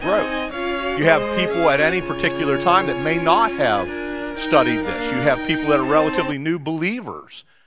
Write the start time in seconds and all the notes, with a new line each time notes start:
0.00 C4 D#4 D#5 G#5
0.50 C#4 F4 C#5 F5
0.79 F#4
0.99 G#3 G#4 C5 D#5
1.47 C#4 C#5 F5
1.74 F#4 F#5
2.00 C#3 F4 G#5
2.99 C#4
3.73 B4
3.86 D4 A#4
4.34 D#4 G5
4.82 A#3 D4 F5
5.32 D#4 G5
5.81 C4 C5 A5